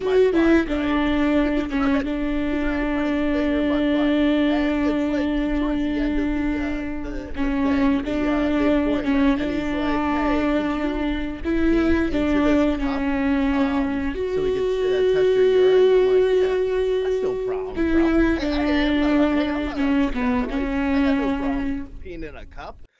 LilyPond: \new Staff \with { instrumentName = "viola" } { \time 4/4 \tempo 4 = 88 fis'8 e'8 d'4. cis'8 d'4~ | d'1~ | d'2~ d'8. cis'4 d'16~ | d'4~ d'16 cis'8 d'2~ d'16~ |
d'8. e'4 d'4 cis'4~ cis'16~ | cis'8. fis'2.~ fis'16~ | fis'2 e'4 d'4~ | d'4 cis'8 b8 cis'2 | }